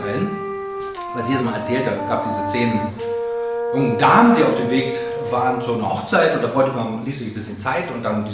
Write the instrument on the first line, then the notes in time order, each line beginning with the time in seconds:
trombone
0.00 G4
0.95 F4
1.48 D#4
1.95 D4
2.92 A#3